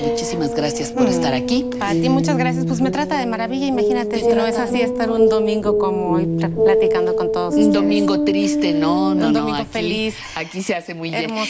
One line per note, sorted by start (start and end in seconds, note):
0.00 0.94 A#3
0.94 1.86 B3
1.86 2.80 E3
2.81 3.72 F#3
3.72 4.19 G#3
4.21 4.68 A#3
4.68 5.14 B3
5.14 5.61 A3
5.65 6.06 G#3
6.06 6.52 E3
6.56 7.49 A3
7.49 9.37 D4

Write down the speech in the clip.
Muchísimas gracias por estar aquí. A ti muchas gracias. Pues me trata de maravilla. Imagínate Te si no es así estar un domingo como hoy pl- platicando con todos Un ustedes. domingo triste, no, no, Un no, domingo aquí- feliz. Aquí se hace muy bien.